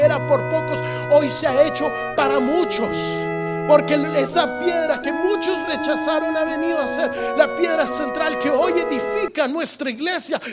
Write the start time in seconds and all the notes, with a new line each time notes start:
0.00 B2 D#4 F#4 B4
1.45 B3 F#4 B4 D#5
1.79 A#3
2.16 G#3 G#4 E5
2.50 G3
2.86 E3
4.29 B3 D#4 F#5
5.01 E4 G#5
5.76 D#4
6.45 C#4 C#5
6.80 B3
7.15 A#3 F#4 F#5
7.86 B3 B4 D#5
8.58 A#3 G#4 E5
8.96 G#3